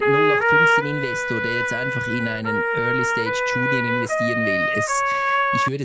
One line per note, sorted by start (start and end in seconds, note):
0.00 0.40 G#4
0.40 0.80 A#4
0.80 2.43 B4
2.44 3.25 A#4
3.25 4.06 B4
4.08 4.87 D#5
4.87 5.68 C#5